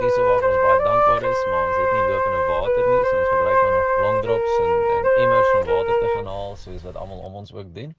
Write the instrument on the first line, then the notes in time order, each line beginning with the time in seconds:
flute
0.00 B4
0.41 C5
0.79 D5
1.22 C5
2.64 B4
3.03 C5
4.25 A#4
5.03 C5
5.66 A#4